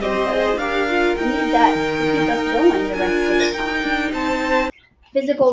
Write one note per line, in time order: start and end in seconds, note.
0.00 0.56 C4
0.00 0.29 G4
0.00 0.58 C5
0.00 0.57 D#5
0.29 0.58 G#4
0.56 1.14 D4
0.56 0.88 G4
0.56 4.11 A#4
0.56 1.15 F5
0.88 1.18 F4
1.15 1.75 D#4
1.15 2.96 D#4
1.15 2.92 G5
1.75 2.34 D#3
2.34 2.93 D#4
2.92 3.53 D4
2.92 3.53 F4
2.92 3.51 G#5
3.52 4.70 D#4
3.52 3.82 D#4
3.52 4.11 G5
3.82 4.12 D4
4.12 4.70 C4
4.12 4.70 C5
4.12 4.70 A5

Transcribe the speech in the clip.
infilling. We need that to keep us going the rest of the time. Physical